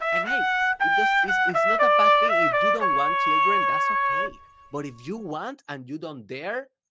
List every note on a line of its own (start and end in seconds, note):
0.00 0.25 E5
0.26 0.77 F#5
0.79 1.27 G5
1.27 1.52 F#5
1.53 1.79 E5
1.79 2.29 D5
2.29 2.52 E5
2.52 2.78 D5
2.80 4.32 C#5